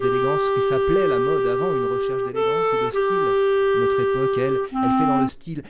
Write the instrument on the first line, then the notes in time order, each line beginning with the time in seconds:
clarinet
0.00 G4
2.33 A4
2.93 G4
4.71 C4